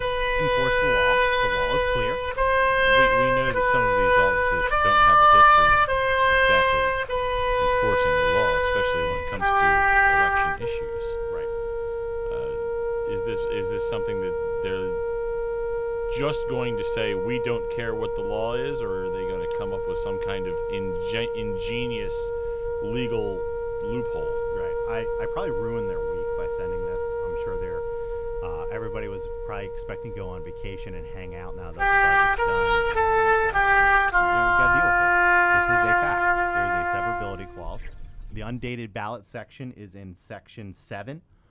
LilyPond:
\new Staff \with { instrumentName = "oboe" } { \time 4/4 \tempo 4 = 51 b'2 c''4 b'4 | d''4 c''4 b'2 | g'4 ais'2.~ | ais'1~ |
ais'1~ | ais'1~ | ais'2. g'8 ais'8 | a'8 g'8 f'2. | }